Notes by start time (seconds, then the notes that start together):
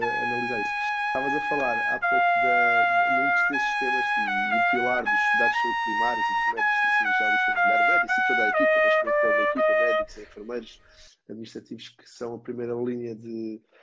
0.00 G#5
2.01 F5
3.52 G#5
4.27 F#5
4.51 F5
4.75 F#5
5.04 G#5
5.53 A#5
6.56 G#5
7.04 F#5
7.55 F5
8.07 F#5
8.53 D#5
9.05 D5
9.56 D#5